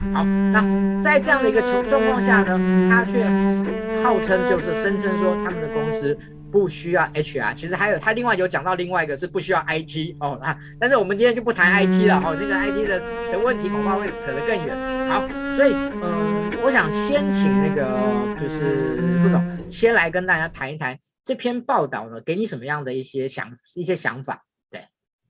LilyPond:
\new Staff \with { instrumentName = "cello" } { \time 4/4 \tempo 4 = 98 g2 c'8 b8 a8 g8 | fis4 g4 a4 b8 a8 | gis4 a4 d2~ | d1~ |
d2. fis4 | cis'4 ais4 gis4 ais4 | c'4 cis'4 gis4 ais8 gis8 | g4 gis4 dis4 f4 | }